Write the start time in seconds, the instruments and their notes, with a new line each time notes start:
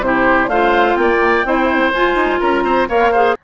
0.00 bassoon C3, clarinet E4, oboe G4, flute C5
0.47 bassoon A3, clarinet F4, oboe C5, flute F5
0.96 bassoon A#3, oboe D5, flute G5
1.44 bassoon C4, clarinet E4, oboe C5
1.93 bassoon F4, clarinet F4, flute G#5
2.14 bassoon D#4
2.39 bassoon C#4, oboe A#4, flute A#5
2.63 bassoon C4, oboe C5
2.88 bassoon A#3, clarinet A#4, oboe C#5, flute F5
3.12 clarinet G#4, oboe C5